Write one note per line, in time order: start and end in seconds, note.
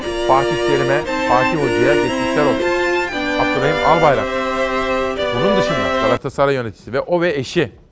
0.00 1.07 A#3
0.00 1.03 F4
0.00 1.03 D5
0.00 1.04 A#5
1.03 1.58 C4
1.03 1.55 D#4
1.03 1.55 C5
1.03 1.55 A5
1.55 2.08 D4
1.55 2.07 F4
1.55 2.07 A#4
1.55 2.57 A#5
2.07 2.58 C4
2.07 2.59 E4
2.07 3.09 C5
2.58 3.09 F4
2.58 3.12 F4
2.58 3.07 A5
3.07 4.13 B3
3.07 3.59 D4
3.07 4.10 D5
3.07 3.58 G5
3.59 6.15 G4
3.59 4.13 F5
4.10 5.16 C4
4.10 5.13 C5
4.10 5.16 E5
5.15 5.67 B3
5.15 5.92 D5
5.15 5.68 D5
5.67 6.17 C4
5.67 6.17 E5
5.92 6.17 C5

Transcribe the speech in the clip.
Fatih Terim'e, Fatih Hoca'ya geçmişler olsun. Abdurrahim Albayrak. Bunun dışında Galatasaray yöneticisi ve o ve eşi